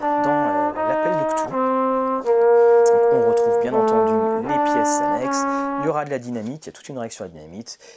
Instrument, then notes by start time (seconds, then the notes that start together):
trombone
0.00 D4
0.75 D#4
1.50 C4
2.23 A#3
3.69 A3
4.47 D4
5.21 C#4